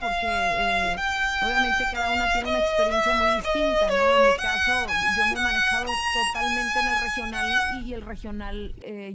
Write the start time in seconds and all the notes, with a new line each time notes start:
0.00 F5
0.96 G5
1.94 F5
2.45 D#5
2.91 E5
3.44 D#5
3.89 C#5
4.38 F#5
4.88 G#5
5.35 F#5
5.86 A#5
6.34 G#5
7.33 F#5